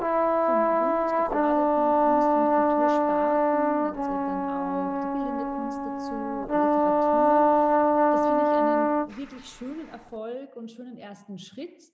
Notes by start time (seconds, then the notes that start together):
0.00 E4
1.32 D4
3.93 C#4
6.48 D4